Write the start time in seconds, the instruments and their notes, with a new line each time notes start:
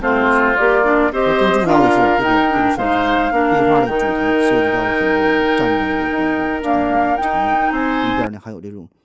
0.00 bassoon A3, clarinet C4, oboe F4, flute C5
0.56 bassoon A#3, clarinet G4, flute D5
0.83 clarinet D4
1.11 bassoon C4, clarinet G4, oboe C5, flute D#5
1.64 bassoon D4, clarinet F4, oboe A#4, flute F5
2.18 bassoon D#4, clarinet D#4, flute G5
2.50 clarinet D4
2.76 bassoon G#3, clarinet D#4, oboe C5, flute F5
3.31 bassoon A#3, clarinet D4, oboe A#4
3.85 bassoon D#3, clarinet D#4, flute G5
6.11 bassoon D#4
6.62 clarinet A#3, bassoon D4, flute F5
7.17 clarinet D#4, bassoon D#4, flute G5
7.71 bassoon C4, oboe C5, flute G#5